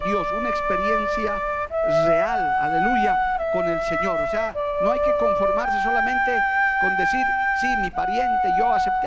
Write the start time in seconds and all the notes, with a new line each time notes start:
0.00 D5
1.70 E5
2.26 F#5
3.38 E5
4.53 D5
5.62 G5
7.92 F#5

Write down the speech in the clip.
Dios, una experiencia real, aleluya, con el Señor. O sea, no hay que conformarse solamente con decir, sí, mi pariente, yo acepté